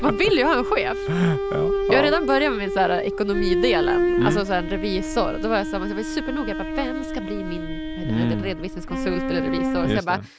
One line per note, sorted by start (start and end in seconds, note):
0.00 3.31 G4
3.31 4.42 F4
4.43 8.88 D#4
8.88 9.97 C4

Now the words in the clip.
Man vill ju ha en chef. Ja. Jag har redan börjat med min så här, ekonomidelen, Mm. alltså så här, en revisor. Då var jag, så här, jag var supernoga, jag bara, vem ska bli min vad heter det, Mm. redovisningskonsult eller revisor? Så jag bara, det.